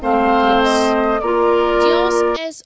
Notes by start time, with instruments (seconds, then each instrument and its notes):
0.00 bassoon A3, clarinet C4, oboe C5, flute F5
0.62 flute D#5
1.20 bassoon A#3, clarinet F4, oboe A#4, flute D5